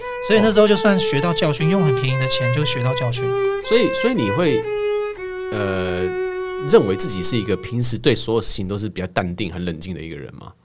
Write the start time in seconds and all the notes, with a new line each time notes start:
0.00 B4
0.53 A4
1.58 G4
2.07 C5
2.60 B4
3.15 G4
3.63 C5
4.16 B4
4.45 A4
4.64 G#4
5.17 F#4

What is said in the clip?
所以那时候就算学到教训，用很便宜的钱就学到教训了，所以所以你会。呃，认为自己是一个平时对所有事情都是比较淡定、很冷静的一个人吗？